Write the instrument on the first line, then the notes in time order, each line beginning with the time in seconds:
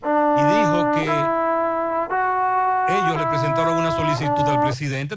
trombone
0.03 D4
1.06 E4
2.10 F#4
3.15 E4
4.21 D4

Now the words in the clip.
y dijo que ellos le presentaron una solicitud al presidente